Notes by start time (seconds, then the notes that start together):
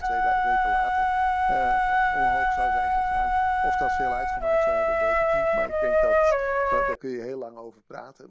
0.00 F#5
4.40 E5
5.68 D#5
6.31 C#5